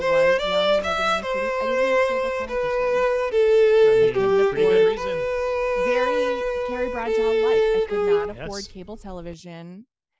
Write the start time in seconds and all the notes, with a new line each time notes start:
0.00 C5
0.39 D5
0.83 E5
1.22 C5
2.48 B4
3.31 A4
4.13 G4
4.55 A4
4.96 B4
7.04 A4
7.88 G#4